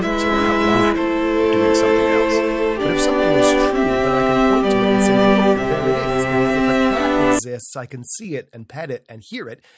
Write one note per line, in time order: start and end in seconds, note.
0.00 0.96 G#3
0.00 2.77 E4
0.00 0.96 B4
0.00 0.94 E5
0.94 2.81 A3
0.94 2.75 A4
0.94 2.79 C5
2.75 3.71 D4
2.75 7.37 G4
2.75 3.72 D5
2.82 3.70 B3
3.70 4.62 C4
3.70 4.65 C4
3.70 4.63 E5
4.63 5.55 G3
4.63 5.57 B3
4.63 5.55 D5
5.57 6.49 C3
5.57 6.95 C4
5.57 7.39 E5
6.49 6.93 C4
6.93 7.39 B3
6.93 7.39 D4